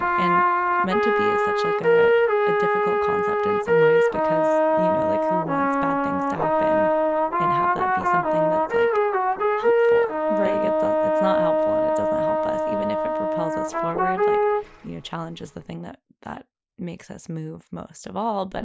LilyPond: \new Staff \with { instrumentName = "trombone" } { \time 4/4 \tempo 4 = 131 f'2 gis'2 | ais'4 gis'2. | ais'4 dis'2. | cis'2 dis'2 |
f'4 fis'8 f'8 dis'4 ais'8 gis'8 | fis'8 gis'8 ais'4 dis'2~ | dis'1~ | dis'2 e'8 fis'8 gis'4 | }